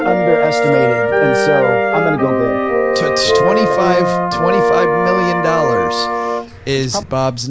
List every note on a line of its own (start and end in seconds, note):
0.00 1.09 A#3
0.00 2.18 D5
0.00 1.07 F5
0.06 1.91 A#4
1.10 2.17 G3
1.10 1.62 G5
1.62 2.16 F5
1.91 2.18 G#4
2.17 2.68 C4
2.17 3.25 G4
2.17 2.43 C5
2.17 4.31 D#5
2.43 2.70 D5
2.68 3.21 A#3
2.68 4.32 C5
3.25 3.78 A3
3.25 6.47 F4
3.78 4.31 F3
4.31 6.46 A#3
4.31 6.47 A#4
4.31 6.45 D5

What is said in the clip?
underestimated, and so I'm going to go big. to 25 25 million dollars is Bob's